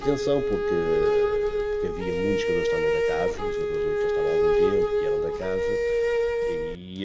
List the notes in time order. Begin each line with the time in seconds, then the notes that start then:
0.01 G#4
2.00 A#4
3.38 G#4
5.41 A#4